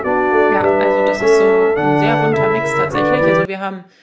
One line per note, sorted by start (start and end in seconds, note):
0.00 0.31 B3
0.00 1.19 D4
0.00 0.57 F#4
0.00 0.60 D5
0.31 0.60 A3
0.60 1.17 G3
0.60 1.18 B4
0.60 1.75 E5
1.18 1.76 A3
1.18 1.75 C#4
1.18 2.04 A4
1.75 2.33 D3
1.75 2.32 D4
1.75 2.32 F#5
2.05 2.19 B4
2.19 2.61 A4
2.32 2.90 C#3
2.32 2.90 E4
2.32 2.89 E5
2.61 2.90 A#4
2.90 3.18 D3
2.90 3.19 F#4
2.90 3.45 B4
2.90 3.45 D5
3.18 3.45 E3
3.18 3.45 G4